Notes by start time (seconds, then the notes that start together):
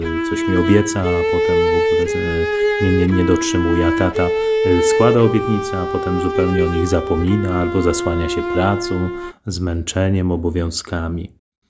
0.03 E4
1.03 A4
2.05 G#4
3.10 E4
4.14 A4
5.20 G4
7.27 F4